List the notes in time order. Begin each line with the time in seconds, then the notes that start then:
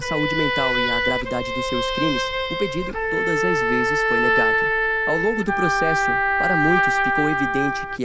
0.01 B4
1.24 C5
2.93 A4
5.47 G4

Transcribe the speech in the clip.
saúde mental e a gravidade dos seus crimes, o pedido todas as vezes foi negado. Ao longo do processo, para muitos ficou evidente que